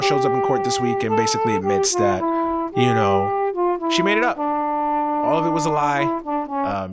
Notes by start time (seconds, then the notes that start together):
0.00 G4
1.07 A4
1.60 G4
1.89 F4
2.16 E4
2.71 G4
3.52 F4
3.78 E4
4.33 D4
5.94 E4
6.22 D4
6.46 C#4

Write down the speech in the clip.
shows up in court this week and basically admits that you know she made it up. All of it was a lie. Um,